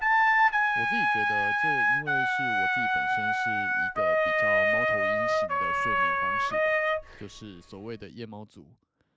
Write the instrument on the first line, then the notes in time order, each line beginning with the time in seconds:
trumpet
0.00 A5
0.52 G#5
2.05 F#5
3.95 D#5
5.48 C#5
6.50 D#5